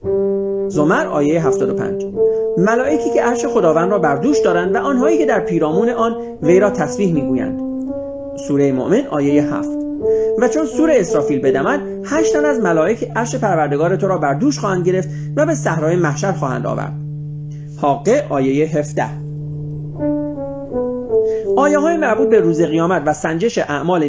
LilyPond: \new Staff \with { instrumentName = "tuba" } { \time 4/4 \tempo 4 = 84 g4 fis4 g4 a4 | ais2 a8 g8 a4 | ais4 b4 c'4 cis'4~ | cis'4 d'4 a4 b8 a8 |
g4 a4 d2~ | d1~ | d1 | d'8 cis'8 b8 a8 g4 a4 | }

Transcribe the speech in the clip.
زمر آیه 75 ملائکی که عرش خداوند را بر دوش دارند و آنهایی که در پیرامون آن وی را تسبیح می‌گویند. سوره مؤمن آیه 7 و چون سور اسرافیل بدمد هشت از ملائک عرش پروردگار تو را بر دوش خواهند گرفت و به صحرای محشر خواهند آورد. حاقه آیه 17 آیه های مربوط به روز قیامت و سنجش اعمال